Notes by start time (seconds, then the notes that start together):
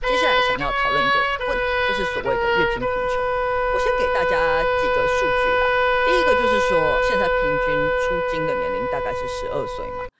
0.02 B4
0.59 C#5
1.39 B4
2.24 A#4
2.80 B4